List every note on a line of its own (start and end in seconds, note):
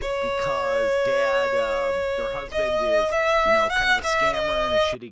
0.01 2.49 C#5
2.51 3.12 D#5
3.12 3.69 E5
3.69 4.00 F#5
4.03 4.33 E5
4.33 4.95 D#5